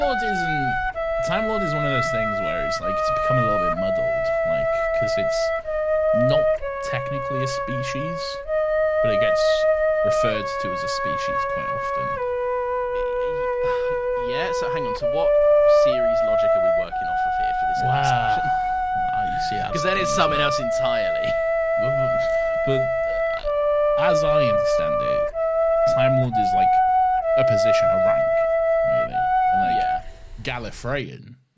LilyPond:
\new Staff \with { instrumentName = "flute" } { \time 4/4 \tempo 4 = 64 fis''4 e''2 dis''4 | e''2 dis''4 cis''4~ | cis''4 dis''2 cis''4~ | cis''4 b'2. |
d''4 e''4 fis''2~ | fis''4 d''4 e''2~ | e''4 d''2 e''4 | fis''4 e''2 fis''4 | }